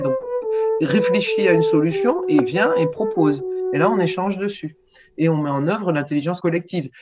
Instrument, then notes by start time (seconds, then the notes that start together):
horn
0.00 C5
0.21 B4
0.42 A4
0.85 B4
1.24 A4
1.90 G4
2.11 F#4
2.52 B4
2.96 A4
3.15 G4
3.37 F#4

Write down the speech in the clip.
Donc, réfléchis à une solution et viens et propose. Et là, on échange dessus. Et on met en œuvre l'intelligence collective.